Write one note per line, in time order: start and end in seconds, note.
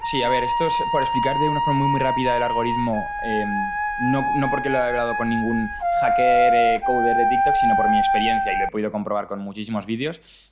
0.00 2.90 A#5
2.92 5.81 G#5
5.81 6.77 F5
6.80 8.69 G5